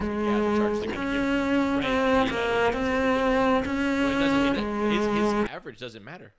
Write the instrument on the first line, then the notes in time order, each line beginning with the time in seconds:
cello
0.00 G#3
0.95 C#4
1.82 C4
2.30 A#3
2.73 C4
3.65 C#4
4.55 G#3